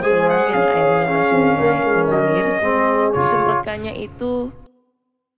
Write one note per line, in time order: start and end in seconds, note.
0.00 0.54 G#3
0.00 1.06 G#4
0.00 0.52 C5
0.00 0.28 G#5
0.29 0.52 F#5
0.52 1.30 C#4
0.52 1.05 C#5
0.52 2.07 F5
1.05 2.62 C#4
1.05 1.57 G#4
1.30 1.56 C4
1.58 1.84 A#3
1.58 2.61 A#4
1.84 2.09 G#3
2.09 2.61 F#3
2.09 3.12 D#5
2.61 3.13 G#3
2.61 3.14 C4
2.61 3.65 G#4
3.12 3.67 C#3
3.12 3.66 F4
3.12 3.64 C#5